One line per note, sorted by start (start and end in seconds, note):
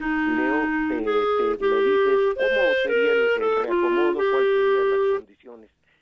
0.00 1.03 D#4
1.03 1.55 G#4
1.59 2.36 G4
2.36 2.88 C5
2.88 3.39 A#4
3.39 3.65 A4
3.67 4.15 F4
4.15 5.20 G4